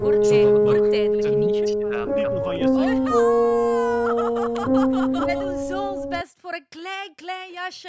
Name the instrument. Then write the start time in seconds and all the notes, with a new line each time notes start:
tuba
0.00 G#3
2.06 C#4
2.60 C4
3.10 A#3
4.65 C4
5.17 C#4